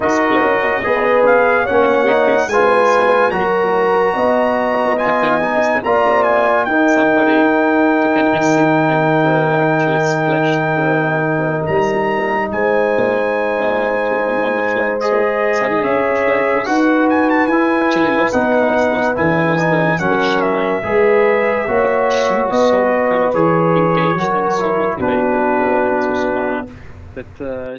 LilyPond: <<
  \new Staff \with { instrumentName = "trumpet" } { \time 4/4 \tempo 4 = 72 dis''4. f''8 fis''4 gis''4 | ais''2 gis''4 ais''8 gis''8 | g''1~ | g''2 ais''4 gis''4~ |
gis''2 dis''4 e''4 | fis''8 gis''16 a''16 gis''4 fis''4 gis''4 | fis''8 e''2~ e''8 dis''4 | cis''2 b'2 | }
  \new Staff \with { instrumentName = "horn" } { \time 4/4 ais'4 b'4 cis''4 b'4 | ais'4 dis''2 d''4 | ais'1~ | ais'2. c''4~ |
c''2. cis''4 | b'1 | ais'4 b'4 cis''4 b'4~ | b'4 ais'4 fis'2 | }
  \new Staff \with { instrumentName = "trombone" } { \time 4/4 fis'4 gis'4 cis'8 dis'8 f'4 | fis'2 f'8 dis'8 f'4 | dis'1~ | dis'1~ |
dis'2 gis'2 | fis'4 e'4 dis'4 e'8 dis'8 | cis'4 gis'4 fis'2 | gis'4 fis'8 e'8 d'2 | }
  \new Staff \with { instrumentName = "tuba" } { \time 4/4 dis'8 cis'8 b4 ais4 gis4 | fis4 b2 ais4 | dis'2 dis2~ | dis2 g4 gis4~ |
gis2. cis'4 | dis'4 e'4 b4 e4 | fis4 gis4 ais4 b4 | e4 fis4 b2 | }
>>